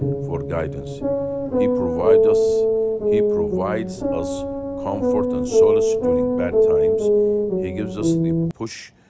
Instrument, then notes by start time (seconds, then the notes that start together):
tuba
0.00 C#3
1.00 C#4
1.51 B3
2.02 A3
3.00 G#3
3.50 F#3
4.00 C#4
5.00 B3
5.50 A3
6.00 B3
6.52 A3
6.99 G#3
7.49 F#3
8.00 E3